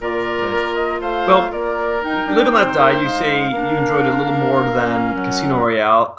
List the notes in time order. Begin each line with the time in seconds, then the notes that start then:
0.00 A#2 F4 A#4 D5
0.51 A#3
0.74 D#5
1.00 A3 C5 F5
1.51 A#3 A#4 D5
2.01 D#4 G5
2.25 D4
2.50 C4 C5
2.77 A#3
3.02 G#3 F5
3.50 A#3 D4 A#4
4.78 C#4
5.15 F#3 F#5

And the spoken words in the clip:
Yeah. Well, Live and Let Die, you say you enjoyed it a little more than Casino Royale.